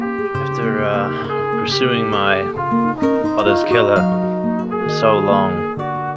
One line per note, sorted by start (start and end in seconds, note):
0.00 1.27 G4
1.28 1.69 G#4
1.69 2.55 G4
2.56 2.96 F4
2.96 4.66 D#4
4.70 5.77 G#4
5.78 6.16 F#4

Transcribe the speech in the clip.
After uh, pursuing my father's killer so long,